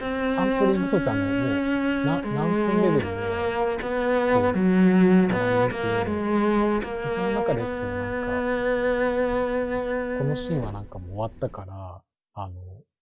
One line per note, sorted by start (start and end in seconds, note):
0.00 0.75 C4
0.75 2.23 C#4
2.23 2.99 G#3
3.02 3.78 A#3
3.81 4.54 B3
4.54 5.30 F#3
5.32 5.70 B3
5.71 6.06 A#3
6.06 6.82 G#3
6.83 7.58 A#3
7.58 10.62 B3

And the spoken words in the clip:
サンプリング、そうです、あの、もう、な、何分レベルで、こう、たまに見て、で、その中でこうなんか、このシーンはなんかもう終わったから、あの、